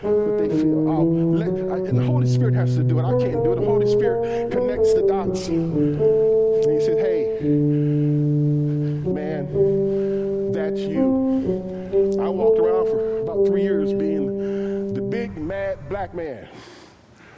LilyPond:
\new Staff \with { instrumentName = "tuba" } { \time 4/4 \tempo 4 = 126 gis4 dis4 e4 fis4 | b,2~ b,8 b8 ais8 gis8~ | gis8 ais4 b8 a8 g8 fis8 e8 | d8 a2. d8~ |
d2. fis4 | g2. c'4 | fis4 g4 a2 | g1 | }